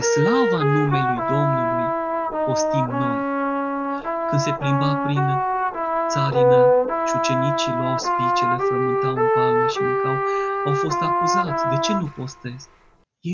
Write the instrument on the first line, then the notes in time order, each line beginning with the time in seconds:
trombone
0.00 A#4
0.59 G#4
0.90 F#4
1.17 E4
2.31 D#4
2.90 C#4
4.03 E4
4.59 C#4
5.16 F#4
5.74 E4
6.32 B3
6.88 E4
8.03 F4
8.59 G4
9.16 A4
9.75 G4
10.89 F4
11.46 E4